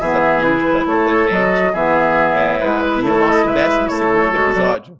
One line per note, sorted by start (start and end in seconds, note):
0.00 0.86 E3
0.00 0.42 B3
0.00 0.86 G#4
0.00 0.43 E5
0.42 1.28 E4
0.42 0.86 B4
0.86 1.29 A3
0.86 1.72 A4
0.86 1.30 C#5
1.30 1.73 F#3
1.30 1.74 F#4
1.30 1.74 D#5
1.72 2.60 E3
1.72 2.60 B3
1.72 2.58 G#4
1.72 2.60 E5
2.60 3.01 G#3
2.60 4.32 E4
2.60 3.03 B4
3.01 3.44 A3
3.01 3.46 A4
3.01 3.25 C#5
3.26 3.47 D#5
3.44 3.87 G#3
3.44 3.89 B4
3.44 3.87 E5
3.87 4.33 A3
3.87 4.75 A4
3.87 4.52 C#5
4.32 4.54 G#3
4.32 4.75 F#4
4.55 4.75 F#3
4.55 4.75 D5